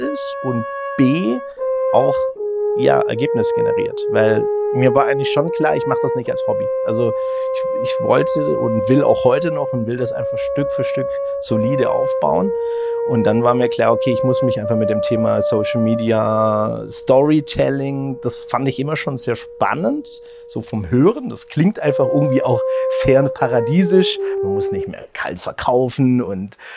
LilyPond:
\new Staff \with { instrumentName = "horn" } { \time 4/4 \tempo 4 = 77 cis''2 c''4 gis'4 | ais'4 gis'2 ais'4 | c''1~ | c''8. cis''2 c''4 ais'16~ |
ais'4.~ ais'16 c''4 d''4~ d''16~ | d''8. ais'2.~ ais'16~ | ais'1 | c''2 ais'8 gis'8 g'4 | }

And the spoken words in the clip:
ist und B, auch ja, Ergebnis generiert. Weil mir war eigentlich schon klar, ich mache das nicht als Hobby. Also ich, ich wollte und will auch heute noch und will das einfach Stück für Stück solide aufbauen. Und dann war mir klar, okay, ich muss mich einfach mit dem Thema Social Media Storytelling, das fand ich immer schon sehr spannend, so vom Hören. Das klingt einfach irgendwie auch sehr paradiesisch. Man muss nicht mehr kalt verkaufen und